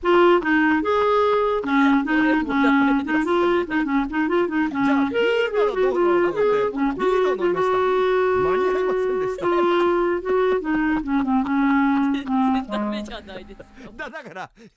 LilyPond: \new Staff \with { instrumentName = "clarinet" } { \time 4/4 \tempo 4 = 147 f'4 dis'4 gis'2 | cis'4 dis'4 cis'4. dis'8 | f'4 dis'8 cis'8 dis'8 f'8 dis'8 cis'8~ | cis'8 ais'4 gis'8 fis'8 f'4 gis'8~ |
gis'8 cis'8 fis'4 f'8 fis'4.~ | fis'2. f'4~ | f'4 fis'4 dis'4 cis'8 c'8 | cis'2 c'4 gis4 | }